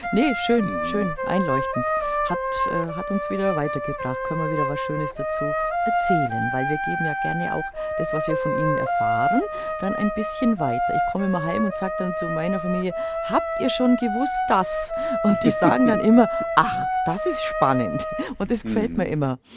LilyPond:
\new Staff \with { instrumentName = "flute" } { \time 4/4 \tempo 4 = 105 f''4 d''4 c''4 dis''8 d''8 | c''4 d''2 c''4~ | c''4 dis''4 f''4 g''4~ | g''4. dis''4 c''4 f''8~ |
f''8 dis''2 f''4 cis''8~ | cis''8 dis''2 e''4.~ | e''8 fis''4 dis''8 e''4 dis''4 | e''4 fis''4 dis''2 | }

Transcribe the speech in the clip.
Nee, schön, hm. schön, einleuchtend. Hat, äh, hat uns wieder weitergebracht. Können wir wieder was Schönes dazu erzählen, weil wir geben ja gerne auch das, was wir von ihnen erfahren, dann ein bisschen weiter. Ich komme immer heim und sage dann zu meiner Familie, habt ihr schon gewusst das? Und die sagen dann immer, ach, das ist spannend. Und das gefällt mhm. mir immer